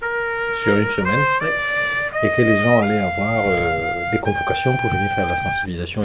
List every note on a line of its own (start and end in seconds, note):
0.01 1.04 A#4
1.04 1.39 C5
1.39 2.10 D5
2.11 2.81 D#5
2.81 4.23 F5
4.24 5.65 G5